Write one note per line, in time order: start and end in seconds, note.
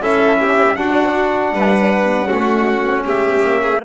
0.00 0.76 C#4
0.00 0.76 E4
0.00 0.39 A4
0.00 0.76 E5
0.39 0.77 G4
0.76 2.28 D4
0.76 1.52 D4
0.76 1.54 F#4
0.76 3.03 F#5
1.52 2.28 G3
1.52 2.27 B4
2.27 3.05 A3
2.27 3.79 C#4
2.27 3.03 F#4
3.04 3.41 G#3
3.04 3.61 G4
3.04 3.79 E5
3.41 3.79 A#3
3.62 3.79 G#4